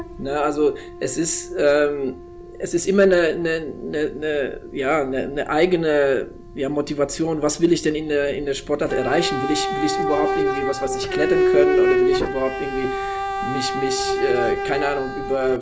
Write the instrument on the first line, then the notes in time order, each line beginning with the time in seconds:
cello
0.00 F4
8.89 G4
11.09 F#4
12.23 G4